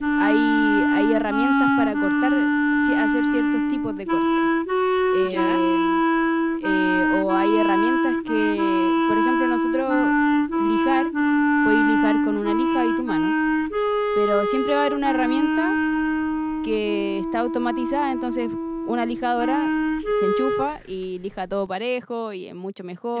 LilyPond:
\new Staff \with { instrumentName = "clarinet" } { \time 4/4 \tempo 4 = 93 d'2 cis'4 d'4~ | d'2~ d'16 e'4 fis'8.~ | fis'16 e'2 dis'4 e'8.~ | e'8. dis'8 e'2 d'8.~ |
d'16 e'4 d'2 e'8.~ | e'16 dis'4 gis'2 dis'8.~ | dis'2 e'2~ | e'2 dis'4 gis'4 | }